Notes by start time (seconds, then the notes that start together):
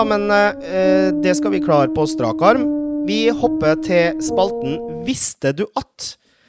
0.00 C#4
0.81 D4
1.67 D#4
2.53 D4
3.41 D#4
4.27 A#3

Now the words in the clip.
Men det skal vi klare på strak arm. Vi hopper til spalten 'Visste du at'?